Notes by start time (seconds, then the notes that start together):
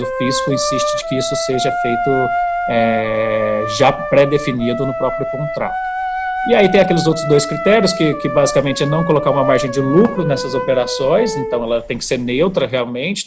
0.00 C5
0.49 D5
1.01 E5
1.51 F5
3.03 D5
4.57 E5
5.59 F#5
7.10 E5
8.11 D5
8.64 C#5
9.16 D5
9.65 C#5
10.14 B4
11.15 A4